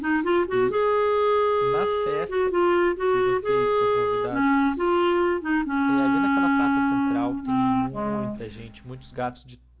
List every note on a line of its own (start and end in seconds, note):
0.00 0.23 D#4
0.23 0.45 F4
0.47 0.70 F#4
0.70 2.28 G#4
2.28 2.50 F#4
2.50 2.95 F4
2.96 3.41 F#4
3.42 4.30 G#4
4.30 4.75 C#4
4.76 5.41 F4
5.41 5.63 D#4
5.65 7.43 C#4
7.43 7.88 C4
7.91 8.36 G#3